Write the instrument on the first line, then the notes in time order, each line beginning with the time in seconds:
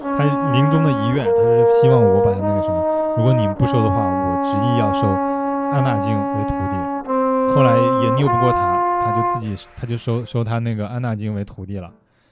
trombone
0.00 C#4
1.21 A#3
2.38 D#4
3.56 C#4
7.04 C4
8.25 F4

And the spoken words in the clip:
他临终的遗愿，他是希望我把他那个什么，如果你们不收的话，我执意要收安纳金为徒弟。”后来也拗不过他，他就自己他就收收他那个安纳金为徒弟了。